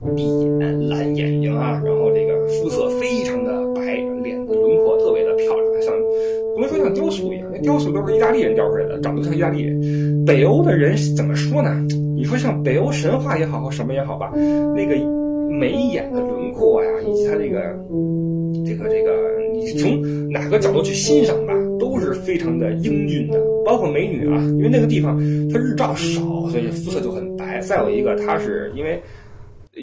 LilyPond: \new Staff \with { instrumentName = "tuba" } { \time 4/4 \tempo 4 = 67 d2 a4 b4~ | b4 a2~ a8 g8 | fis8 d8 a4 d2~ | d1 |
d'4. cis'8 b8 a8 gis8 fis8 | e4 a4 d4 g8 a8 | g8 fis8 e8 d8 a4 d4~ | d4 e4 fis4 gis4 | }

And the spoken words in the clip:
闭眼蓝眼睛啊，然后这个肤色非常的白，脸的轮廓特别的漂亮，像不能说像雕塑一样，那雕塑都是意大利人雕出来的，长得像意大利人。北欧的人怎么说呢？你说像北欧神话也好，或什么也好吧，那个眉眼的轮廓呀，以及他这个这个这个，你从哪个角度去欣赏吧，都是非常的英俊的，包括美女啊，因为那个地方它日照少，所以肤色就很白。再有一个，它是因为。